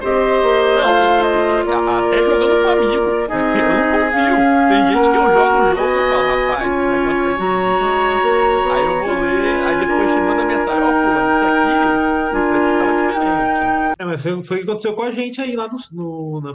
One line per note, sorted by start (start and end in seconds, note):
0.00 0.42 C4
0.00 0.83 G4
0.00 1.64 C5
0.00 0.82 D#5
0.42 0.82 A#3
0.82 1.64 A3
0.82 3.27 F4
0.82 1.22 F5
1.22 1.63 D#5
1.65 3.29 A#3
1.65 3.28 A#4
1.65 3.27 D5
3.27 4.13 C4
3.27 4.09 D#4
3.27 4.93 G#4
3.27 4.10 D#5
4.10 5.30 C#4
4.10 4.92 C#4
4.10 4.91 F5
4.91 5.74 A#3
4.91 5.75 A#4
4.91 5.73 F#5
5.30 6.54 F#4
5.74 6.56 B3
5.74 6.57 D#5
5.74 7.39 G#5
6.58 7.39 C#4
6.58 7.36 F4
6.58 9.43 C#5
7.36 7.79 F#3
7.36 9.00 F#4
7.36 9.03 A#5
7.79 8.20 G#3
8.22 8.61 A#3
8.61 9.03 B3
9.03 9.87 C#4
9.03 10.69 F4
9.03 10.67 G#5
9.43 9.84 B4
9.87 10.67 D4
9.87 13.94 A#4
10.67 12.31 D#4
10.67 12.32 G5
12.31 13.13 D4
12.31 13.13 F4
12.31 13.14 G#5
13.14 13.94 D#4
13.14 13.94 G5